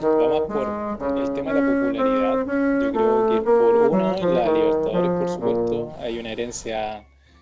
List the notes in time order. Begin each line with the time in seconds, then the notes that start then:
0.00 D#3
0.48 G#3
0.98 C#3
1.45 C#4
1.97 C4
2.45 C#4
2.93 A3
3.44 A#3
3.91 F#3
4.20 F3
4.43 D#3
4.92 F3
5.39 A#2